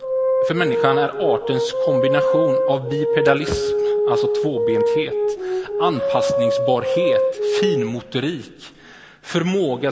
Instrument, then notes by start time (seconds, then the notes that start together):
horn
0.00 C5
0.52 A#4
1.12 G#4
1.41 A#4
1.69 C5
2.83 A#4
3.40 G#4
4.52 A#4
5.07 G#4
5.37 F#4
5.68 G#4
5.92 C#5
6.79 C5
7.35 G#4